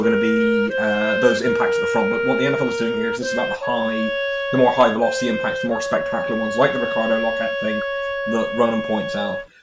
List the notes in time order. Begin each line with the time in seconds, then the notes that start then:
0.00 A#4
0.69 C5
1.42 A#4
3.21 C5
3.60 C#5
4.99 C5
5.69 C#5